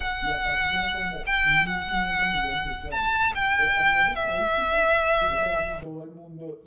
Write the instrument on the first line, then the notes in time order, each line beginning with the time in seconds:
violin
0.00 F#5
1.26 G5
1.66 F#5
2.91 A5
3.34 G5
4.15 E5